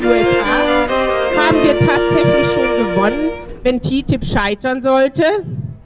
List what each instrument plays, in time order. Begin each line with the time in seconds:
0.00 cello A#3, viola F4, violin D5 F5
0.23 violin C5
0.43 cello B3, viola D4, violin D5 G5
0.67 violin F5
0.87 cello C4, viola G4, violin C5 D#5
1.09 cello A#3
1.29 cello A3, viola F4, violin F5
1.53 violin D#5
1.71 cello A#3, violin A#4 D5